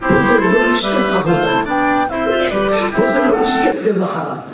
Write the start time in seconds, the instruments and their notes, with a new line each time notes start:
0.01 bassoon C4, clarinet E4, oboe G4, flute C5
0.21 bassoon B3
0.40 bassoon A3, oboe A4
0.58 clarinet F4
0.81 bassoon G3, clarinet G4, oboe B4, flute E5
1.25 bassoon A3, clarinet F4, oboe C5, flute F5
1.45 clarinet E4, flute A5
1.65 bassoon B3, clarinet D4, oboe D5, flute G5
2.09 bassoon C4, clarinet E4, oboe C5, flute E5
2.29 clarinet F4
2.50 bassoon G3, clarinet G4, oboe B4, flute D5
2.71 oboe A4
2.79 clarinet F4
2.90 bassoon C4, clarinet E4, oboe G4, flute E5
3.11 bassoon B3, clarinet D4
3.31 bassoon A3, clarinet C4, oboe A4, flute F#5